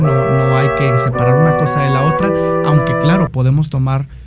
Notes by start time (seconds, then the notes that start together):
0.00 A#3 G4 C#5 E5
1.11 B3 F#4 B4 D5
1.64 C#5
2.18 E3 G4 D5
2.75 E4